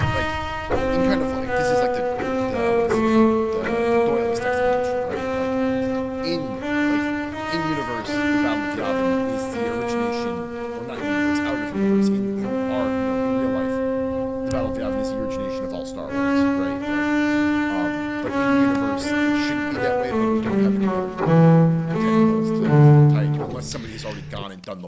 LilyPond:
\new Staff \with { instrumentName = "double bass" } { \time 4/4 \tempo 4 = 82 dis'4 c'4 b4 c'8 ais8 | a4 ais4 b4 c'4~ | c'4 d'4 dis'4 d'4 | c'4 ais2 d'4 |
g4 c'2.~ | c'2 cis'4 d'4~ | d'4 cis'4 d'4 b8 a8 | g8 fis8 e4 a4 d4 | }